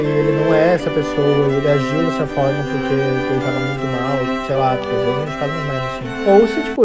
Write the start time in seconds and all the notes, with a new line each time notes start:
0.00 A3 E4 A4 C5
0.77 B3 D4 G4 D5
1.49 C4 E5
2.26 B3 D4 G5
2.63 C4
3.02 D4
3.40 F5
3.75 C4 E5
4.52 G3 B3 D5
5.26 C4 E5
6.02 A3 A4 F#5